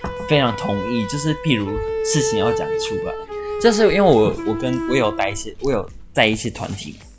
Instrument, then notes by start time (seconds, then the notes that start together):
violin
0.00 B4
1.64 A4
3.27 G#4
4.35 E4